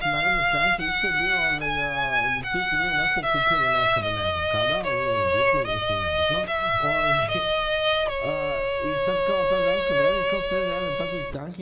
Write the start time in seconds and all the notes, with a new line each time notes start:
0.00 F5
0.79 F#5
1.60 G#5
2.43 F#5
3.22 E5
4.02 D#5
4.83 C#5
5.64 D#5
6.47 E5
7.28 D#5
8.08 C#5